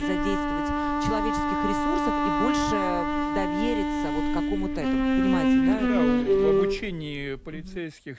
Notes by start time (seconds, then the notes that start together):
0.00 D4
4.81 C4
5.78 B3
6.26 G3